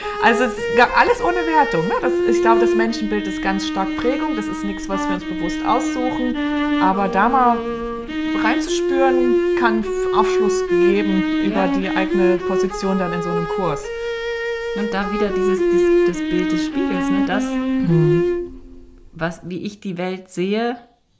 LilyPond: \new Staff \with { instrumentName = "viola" } { \time 4/4 \tempo 4 = 104 gis'4 ais'8 c''8 ais'4. f'8~ | f'4 dis'2.~ | dis'8 d'8 dis'2 d'4 | ais2 dis'4 f'4~ |
f'4 fis'4. f'8 dis'4 | cis'8 dis'8 f'8 fis'8 gis'2 | ais'2 gis'8 fis'8 f'4 | dis'4 cis'4 c'4 f'4 | }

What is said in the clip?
Also es ist alles ohne Wertung. Ne? Das, ich glaube, das Menschenbild ist ganz stark Prägung. Das ist nichts, was wir uns bewusst aussuchen. Aber da mal reinzuspüren, kann Aufschluss geben über die eigene Position dann in so einem Kurs. Und da wieder dieses, dieses das Bild des Spiegels, ne? Das, mhm. was, wie ich die Welt sehe,